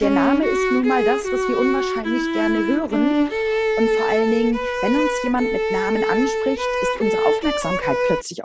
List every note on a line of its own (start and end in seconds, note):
0.00 0.41 C#4
0.42 0.83 F#4
0.83 1.24 G#4
1.24 2.04 F#4
2.04 2.86 E4
2.91 3.30 D4
3.30 4.52 A4
4.52 5.34 B4
5.38 6.57 A4
6.57 6.98 B4
7.00 7.41 A4
7.42 7.62 D5
7.62 7.81 C#5
7.81 8.22 B4